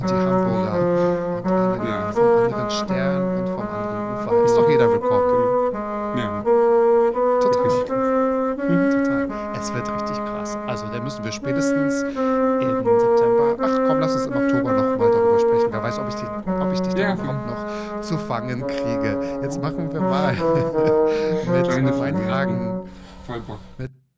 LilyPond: \new Staff \with { instrumentName = "bassoon" } { \time 4/4 \tempo 4 = 84 fis4 f4 fis8 gis8 ais8 gis8 | fis4 gis4 ais4 b4 | gis4 ais4 b4 c'4 | cis'4 gis2. |
cis'4 c'4 ais4 c'4 | cis'8 c'8 ais4 gis4 fis4 | gis2 cis2 | fis8 e8 dis4 f8 cis8 fis4 | }